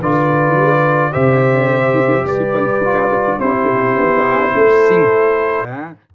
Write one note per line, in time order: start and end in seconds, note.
0.00 1.13 D3
0.00 1.12 F4
0.00 1.11 B4
0.00 1.12 D5
1.11 2.24 C3
1.11 2.81 G4
1.11 2.24 C5
1.11 2.26 E5
2.24 3.37 G3
2.24 3.39 B4
2.24 3.40 D5
2.83 3.39 F4
3.39 3.96 C4
3.39 5.65 E4
3.39 4.53 G4
3.39 5.65 C5
3.96 4.53 B3
4.53 5.65 A3
4.53 5.65 A4